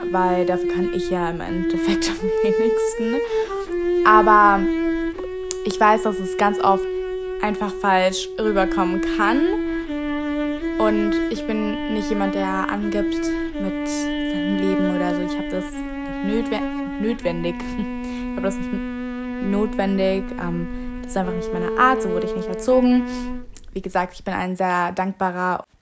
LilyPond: \new Staff \with { instrumentName = "viola" } { \time 4/4 \tempo 4 = 82 f'2 e'4 a'4 | ais'8 a'16 g'16 f'4 e'4 fis'4~ | fis'2.~ fis'8 e'8~ | e'4. d'4 e'4 d'8~ |
d'4. e'4 d'4.~ | d'4. cis'2 b8~ | b1~ | b4 a2 b4 | }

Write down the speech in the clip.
weil dafür kann ich ja im Endeffekt am wenigsten. Aber ich weiß, dass es ganz oft einfach falsch rüberkommen kann. Und ich bin nicht jemand, der angibt mit seinem Leben oder so. Ich habe das nicht notwendig. Ich habe das nicht notwendig. Das ist einfach nicht meine Art, so wurde ich nicht erzogen. Wie gesagt, ich bin ein sehr dankbarer